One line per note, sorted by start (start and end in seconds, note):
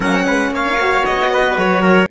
0.00 0.25 F#3
0.00 0.76 C#4
0.00 0.25 A#4
0.00 0.53 F#5
0.26 0.50 G#3
0.26 0.52 B4
0.50 1.02 A#3
0.50 1.32 C#5
0.50 1.05 F5
0.79 2.06 F#4
1.05 1.56 B3
1.05 1.57 D#5
1.32 1.81 B4
1.56 2.06 F#3
1.56 2.06 C#5
1.81 2.06 A#4